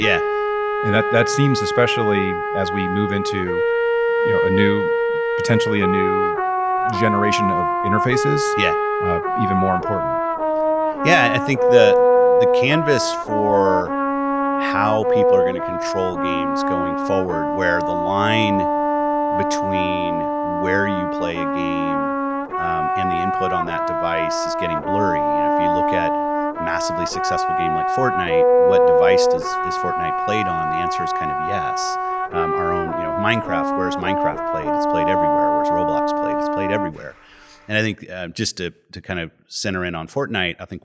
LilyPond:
\new Staff \with { instrumentName = "trombone" } { \time 4/4 \tempo 4 = 52 gis'2. ais'4~ | ais'4 gis'8 fis'8 f'4 gis'4 | fis'8 e'8 dis'8 cis'8 b4 e'8 d'8 | cis'4 b8 e'8 cis'4 d'4~ |
d'2~ d'8 cis'4 fis'8~ | fis'8 e'4 d'4. e'8 fis'8~ | fis'8 b4 fis'2~ fis'8 | g'8 e'8 cis'8 d'16 e'16 d'2 | }